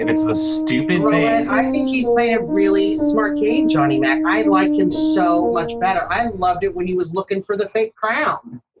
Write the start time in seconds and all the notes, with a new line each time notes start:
0.00 D#4
0.98 D4
1.49 C4
2.03 A#3
2.47 D#4
2.98 D4
3.46 D#4
4.42 D4
4.93 D#4
5.41 A#3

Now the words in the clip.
If it's the stupid Throw thing. it. I think he's playing a really smart game, Johnny Mac. I like him so much better. I loved it when he was looking for the fake crown